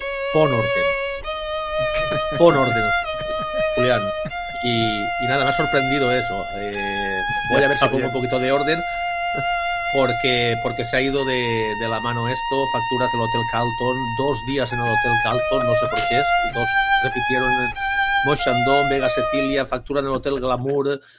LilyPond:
\new Staff \with { instrumentName = "violin" } { \time 4/4 \tempo 4 = 98 cis''2 dis''2 | f''4 dis''2 f''4~ | f''2. gis''4~ | gis''4 f''2.~ |
f''2~ f''16 ais''4.~ ais''16~ | ais''1 | gis''4 dis''4 f''4 g''4 | gis''4 g''4 f''4 dis''4 | }